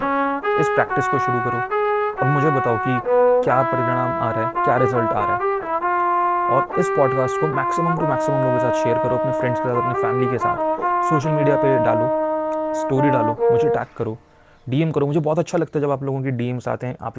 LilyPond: \new Staff \with { instrumentName = "trombone" } { \time 4/4 \tempo 4 = 139 cis'4 gis'4 fis'2 | gis'4 fis'2 b4 | e'2~ e'8 f'8 g'8 e'8 | f'8 g'8 e'8 f'2 g'8~ |
g'4. f'4 dis'4.~ | dis'2~ dis'8 f'8 g'4 | f'8 dis'8 f'4 dis'2~ | dis'2 d'4 ais4 | }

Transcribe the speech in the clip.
इस प्रैक्टिस को शुरू करो। और मुझे बताओ कि क्या परिणाम आ रहा है, क्या रिज़ल्ट आ रहा है। और इस पॉडकास्ट को मैक्सिमम टू मैक्सिमम लोगों के साथ शेयर करो, अपने फ्रेंड्स के साथ, अपने फैमिली के साथ। सोशल मीडिया पे डालो स्टोरी डालो, मुझे टैग करो डीएम करो। मुझे बहुत अच्छा लगता है जब आप लोगों के डीएम्स आते हैं, आप